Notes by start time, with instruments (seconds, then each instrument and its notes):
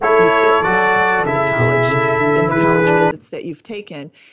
0.00 tuba A3, trombone E4, horn A4, trumpet C#5
0.62 tuba F#3, trombone F#4, trumpet D5
1.24 tuba C#3, trombone E4, trumpet E5
1.57 tuba B2, horn G#4
1.87 tuba C#3, horn A4
2.18 tuba D3
2.50 tuba E3, horn G#4, trumpet B4
2.83 trombone D4